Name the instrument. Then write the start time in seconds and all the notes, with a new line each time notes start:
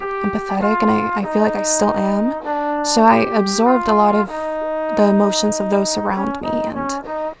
trombone
0.00 G4
0.61 F4
1.23 D#4
2.44 D4
3.09 G4
3.66 F4
4.27 D#4
6.15 C#4
6.43 D#4
6.73 C#4
7.04 D#4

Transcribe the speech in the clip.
empathetic and I, I feel like I still am. So I absorbed a lot of the emotions of those around me and